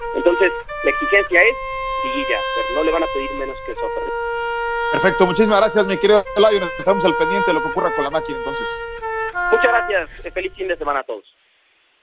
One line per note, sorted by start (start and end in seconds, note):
0.00 0.62 A#4
0.67 1.29 D5
1.30 3.75 C5
3.75 6.23 A#4
6.25 6.85 C5
6.85 7.76 A#4
7.76 8.07 A4
8.11 9.01 A#4
9.01 9.31 A4
9.33 9.95 F4